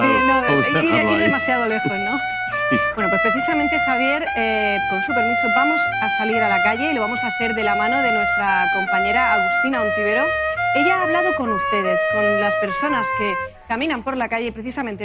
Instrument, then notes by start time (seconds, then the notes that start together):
trumpet
0.00 C5
0.42 D5
0.87 E5
1.69 F#5
2.51 D5
2.99 E5
3.36 F5
4.25 G5
5.09 F5
5.92 G5
6.31 F5
6.75 F#5
7.60 F5
8.46 G5
8.87 F5
9.72 D#5
10.56 F5
10.99 D#5
11.45 C#5
11.83 D#5
12.67 C#5
12.88 C5